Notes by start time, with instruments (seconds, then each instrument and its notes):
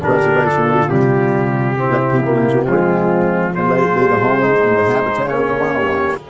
0.00 tuba D3, trombone D4, horn G4, trumpet A#4
0.44 horn F4, trumpet A4
0.89 tuba C3, trombone G3, trumpet G4
1.77 trombone C4, horn E4
2.22 trombone A#3
2.65 tuba F3, trombone G#3, horn C4, trumpet F4
3.54 trombone F4, horn G#4, trumpet C5
3.98 tuba G3
4.41 tuba G#3, trombone D#4
5.28 tuba A#3, trombone C#4, trumpet C#5
5.74 horn G4